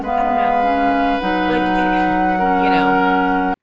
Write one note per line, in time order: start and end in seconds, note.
0.00 1.18 G#3
0.00 0.62 B3
0.00 2.38 B4
0.00 1.19 F5
0.62 1.20 C#4
1.19 3.54 F#3
1.19 2.38 D#4
1.19 3.54 F#5
2.38 3.54 C#4
2.38 3.54 A#4